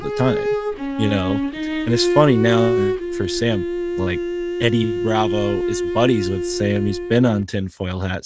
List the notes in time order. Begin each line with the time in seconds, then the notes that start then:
0.00 G#4
0.77 C#4
1.52 D#4
1.88 F4
2.23 F#4
2.98 F4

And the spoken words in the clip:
the time, you know? And it's funny now for Sam, like Eddie Bravo is buddies with Sam. He's been on tinfoil hat.